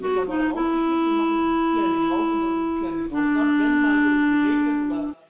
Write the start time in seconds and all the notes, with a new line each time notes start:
0.00 F#4
0.27 D#4
0.54 E4
3.10 D4